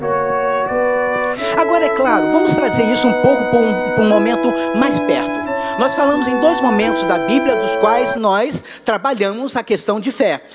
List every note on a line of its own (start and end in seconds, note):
0.00 0.68 A#3
0.00 1.36 F#4
0.00 0.67 C#5
0.00 0.68 C#5
0.67 1.37 B3
0.67 1.36 B4
0.67 1.35 D5
1.37 2.03 C#4
1.37 2.05 E4
1.37 2.06 A4
1.37 2.04 E5
2.03 2.71 D#4
2.03 4.09 D#4
2.03 2.74 F#4
2.03 4.09 F#5
2.74 4.10 B3
2.74 5.44 B4
4.09 6.14 E4
4.09 4.78 E4
4.09 5.45 G#5
4.78 5.45 D4
5.44 6.12 C#4
5.44 6.12 C#5
5.44 6.81 A5
6.12 6.80 B3
6.12 6.80 F#4
6.12 7.49 B4
6.80 8.16 E4
6.80 7.49 E4
6.80 8.17 G5
7.49 8.17 A3
7.49 8.18 C#5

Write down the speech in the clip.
Agora, é claro, vamos trazer isso um pouco para um, para um, momento mais perto. Nós falamos em dois momentos da Bíblia, dos quais nós trabalhamos a questão de fé,